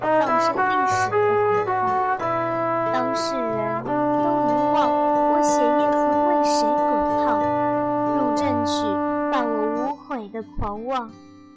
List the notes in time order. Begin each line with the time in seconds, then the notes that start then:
0.02 D#4
0.27 E4
0.57 F#4
1.11 G#4
1.66 F#4
2.19 E4
3.86 D4